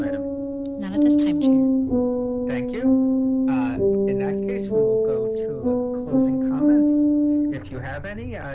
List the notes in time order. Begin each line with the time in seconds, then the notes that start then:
0.00 C#4
0.93 D4
1.41 C4
1.90 B3
2.81 C4
3.77 G3
4.69 A3
5.62 B3
6.11 C4
6.58 D4